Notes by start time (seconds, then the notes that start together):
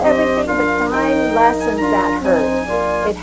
0.00 C4 G4 C5 D#5
0.46 D4 F4 A#4 F5
0.91 D#4 G5
1.58 G#5
1.77 D4 F4 A#5
2.19 C4 D#4 C5 G#5
2.65 A#3 F4 D5